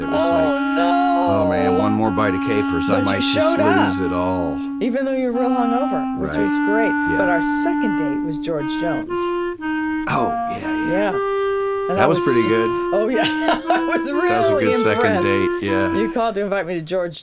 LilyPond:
\new Staff \with { instrumentName = "clarinet" } { \time 4/4 \tempo 4 = 119 cis'2. c'4 | cis'1~ | cis'2~ cis'8 c'4.~ | c'8 d'2.~ d'8~ |
d'4 dis'4 f'4 dis'4 | ais4 dis'4 g'2 | f'2 dis'4 e'4 | f'8 g'8 a'4 f'4 e'4 | }